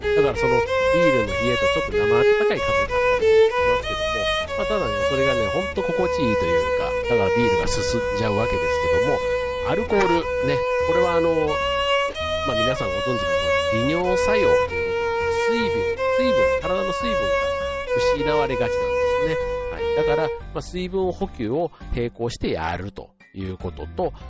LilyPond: \new Staff \with { instrumentName = "violin" } { \time 4/4 \tempo 4 = 94 gis'8 ais'8 c''4 cis''4 gis'4 | cis''8 b'8 a'8 b'8 dis''4 cis''4~ | cis''4 b'2 ais'4 | b'2.~ b'8 ais'8 |
b'2 cis''4 dis''4 | cis''2 b'4 ais'4~ | ais'4 c''4 cis''2 | b'8 ais'8 b'2 ais'4 | }